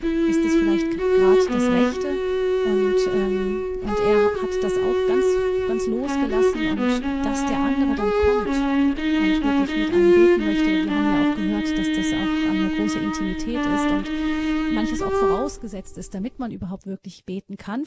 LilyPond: \new Staff \with { instrumentName = "viola" } { \time 4/4 \tempo 4 = 124 e'2 fis'4 b4 | fis'1 | gis'4 fis'2.~ | fis'8 cis'8 fis'8 dis'8 b8 cis'4.~ |
cis'8 gis'4 cis'4 dis'4 cis'8 | dis'8 f'4 dis'4 d'4 dis'8~ | dis'1 | d'4 dis'2 g'4 | }